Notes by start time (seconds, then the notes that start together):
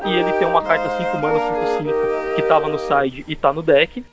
0.00 D#3 D#4 G4 G5
0.61 G#3 C5 F5
1.21 A#3 D4 A#4
1.54 G#4
1.82 D#3 A#3 G4 D#5